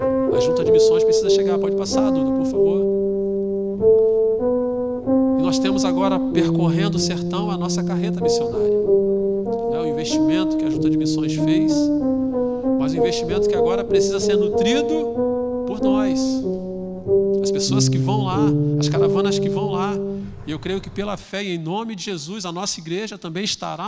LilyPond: \new Staff \with { instrumentName = "tuba" } { \time 4/4 \tempo 4 = 95 c'8 b8 a4 g4 c'4 | g2 a4 b4 | c'2 e4 f4~ | f4 ais8 gis8 g4 ais4 |
dis'4 dis4 dis'8 d'8 c'8 b8 | c'8 ais8 gis8 ais8 g8 gis8 ais4 | b4 c'4 fis4 g4 | c4 d4 g2 | }